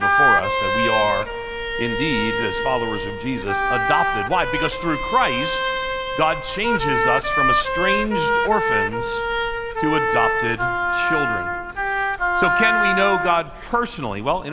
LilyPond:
\new Staff \with { instrumentName = "oboe" } { \time 4/4 \tempo 4 = 143 g'4 c''2 ais'4~ | ais'1~ | ais'16 g'2 b'4 c''8.~ | c''2.~ c''8. ais'16~ |
ais'16 a'4 d''4 c''4 ais'8.~ | ais'16 a'4 ais'2 a'8.~ | a'4~ a'16 f'2~ f'8. | g'4 f'2. | }